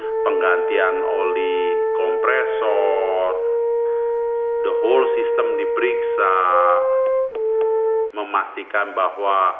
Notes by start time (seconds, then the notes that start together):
0.00 A4
3.26 A#4
6.48 C5
7.32 A4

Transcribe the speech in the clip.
penggantian oli kompresor, the whole system diperiksa, memastikan bahwa